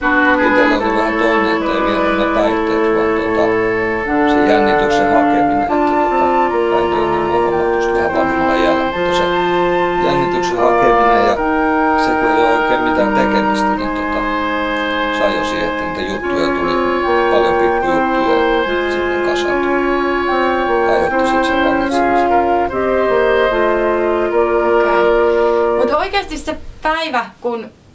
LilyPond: <<
  \new Staff \with { instrumentName = "flute" } { \time 4/4 \tempo 4 = 74 b'4 cis''4 d''4 cis''4~ | cis''4 fis''4 f''4 a''4 | ais''4~ ais''16 g''4.~ g''16 a''4~ | a''4 f''4 g''2 |
ais''4 gis''2.~ | gis''4 g''2 gis''4~ | gis''4 g''2 f''4 | dis''2 d''2 | }
  \new Staff \with { instrumentName = "oboe" } { \time 4/4 fis'8 gis'8 a'4 b'4 a'4~ | a'2. d''4~ | d''2 c''2~ | c''4 d''4 ais'2~ |
ais'4 c''2. | cis''2 c''2 | cis''2 c''4 gis'8 ais'8 | c''2 ais'2 | }
  \new Staff \with { instrumentName = "clarinet" } { \time 4/4 d'4 e'2.~ | e'4 d'2 f'4~ | f'2 e'4 f'4~ | f'2 dis'2~ |
dis'1 | f'2 e'4 f'4~ | f'2 e'4 f'4 | g'4 f'2. | }
  \new Staff \with { instrumentName = "bassoon" } { \time 4/4 b4 a4 gis4 a4 | a,4 d2 d'8 c'8 | ais8 a8 ais4 c'4 f4~ | f4 ais4 dis'2 |
g4 gis2. | cis'8 c'8 ais4 c'8 ais8 gis4 | cis'4 c'8 ais8 c'8 cis'4. | c'8 ais8 a4 ais2 | }
>>